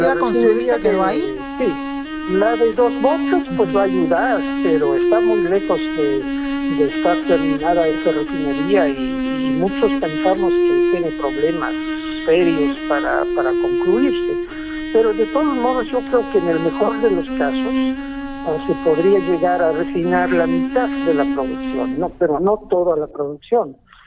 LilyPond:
\new Staff \with { instrumentName = "viola" } { \time 4/4 \tempo 4 = 87 f'4 dis'4 cis'4 dis'4 | cis'4 c'4 cis'4 f'4 | dis'4 cis'4 dis'8 cis'8 dis'4 | cis'4 c'4 cis'8 dis'8 f'4 |
dis'2 cis'8 dis'8 f'4~ | f'4 dis'2 cis'4~ | cis'4 c'4 cis'2~ | cis'4 c'4 cis'4 c'4 | }